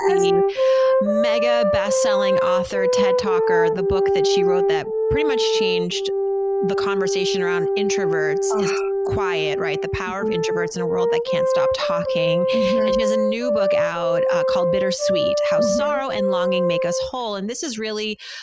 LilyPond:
\new Staff \with { instrumentName = "horn" } { \time 4/4 \tempo 4 = 112 g'4 c''4 d''4. c''8~ | c''4 b'4 a'4 g'4~ | g'4 a'2 g'4~ | g'1~ |
g'2. a'4 | ais'4 c''4 d''8 c''4.~ | c''4 d''4 c''2 | d''2 c''2 | }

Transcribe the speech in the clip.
is the mega best-selling author, TED Talker, the book that she wrote that pretty much changed the conversation around introverts oh. is quiet, right? The power mm-hmm. of introverts in a world that can't stop talking. Mm-hmm. And she has a new book out uh, called Bittersweet How mm-hmm. Sorrow and Longing Make Us Whole. And this is really